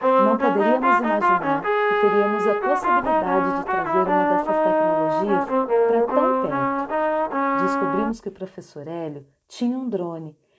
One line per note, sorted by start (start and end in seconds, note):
0.01 0.39 C4
0.39 0.59 C#4
0.59 0.79 D#4
0.82 1.02 F4
1.03 1.21 D#4
1.21 1.41 F4
1.42 1.62 C#4
1.63 2.61 G#4
2.61 2.82 F#4
2.83 3.03 F4
3.05 3.25 D#4
3.25 3.65 C#4
3.67 3.85 F#4
3.85 4.05 E4
4.06 4.45 D4
4.45 5.26 D#4
5.26 5.47 C#4
5.47 5.67 C4
5.67 6.08 A#3
6.10 6.48 C4
6.48 6.88 C#4
6.90 7.30 D#4
7.31 8.12 C#4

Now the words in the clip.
não poderíamos imaginar que teríamos a possibilidade de trazer uma dessas tecnologias para tão perto. Descobrimos que o professor Hélio tinha um drone